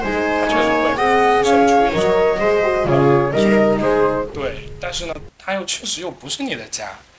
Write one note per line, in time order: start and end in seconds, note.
0.00 0.50 G#3
0.00 0.96 D#4
0.00 0.47 C5
0.00 0.95 G#5
0.50 0.97 A#3
0.50 0.97 C#5
0.95 1.42 C4
0.95 1.90 G#4
0.95 1.43 D#5
0.95 1.43 F#5
1.42 1.89 C#4
1.42 2.37 C#5
1.42 1.92 F5
1.92 2.39 F#3
1.92 2.39 A#4
1.92 2.86 D#5
2.39 2.85 G#3
2.39 2.63 G#4
2.39 2.86 C5
2.63 2.83 F#4
2.83 3.32 C#3
2.83 3.31 F4
2.83 3.32 G#4
2.83 3.32 C#5
3.32 3.80 G3
3.32 4.27 D#4
3.32 3.79 A#4
3.32 3.79 D#5
3.79 4.28 G#3
3.79 4.26 G#4
3.79 4.28 C5